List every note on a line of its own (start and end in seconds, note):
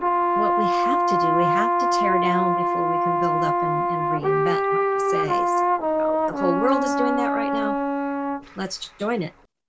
0.00 4.21 F4
4.23 5.27 G4
5.27 5.80 F4
5.80 6.33 D#4
6.33 8.43 C#4